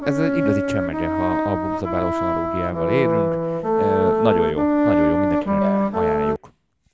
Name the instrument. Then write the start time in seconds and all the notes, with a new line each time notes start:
bassoon
0.00 C#4
0.91 D#4
1.83 E4
2.72 E3
3.62 A3
4.55 D4
5.45 G3
5.92 A3